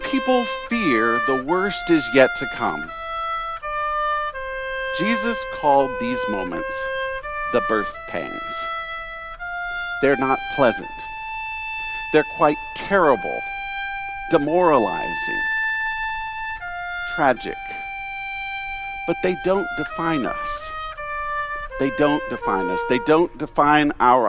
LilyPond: \new Staff \with { instrumentName = "oboe" } { \time 4/4 \tempo 4 = 83 c''4 d''4 f''2 | e''4 d''4 c''2 | b'4 c''4 d''4 e''4~ | e''4 f''4 g''4 a''4~ |
a''2 g''2 | a''2. f''4 | g''2. f''8 dis''8 | d''8 dis''8 d''4 c''4 ais'4 | }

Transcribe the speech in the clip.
people fear the worst is yet to come. Jesus called these moments the birth pangs. They're not pleasant, they're quite terrible, demoralizing, tragic. But they don't define us. They don't define us. They don't define our